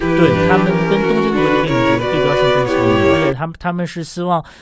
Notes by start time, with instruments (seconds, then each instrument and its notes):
0.00 cello E3, viola E4, violin G4 B4
0.33 viola D4
0.66 viola C#4, violin A#4
1.00 violin F#4
1.32 cello D3, viola D4, violin B4
1.66 cello C#3, viola E4, violin A#4 C#5
1.98 cello B2, viola F#4, violin B4 D5
2.35 cello B3
2.65 viola E4, violin G4 C#5
2.99 cello A#3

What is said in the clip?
嗯。对他们跟东京国际电影节对标性更强一点，嗯。而且他们他们是希望，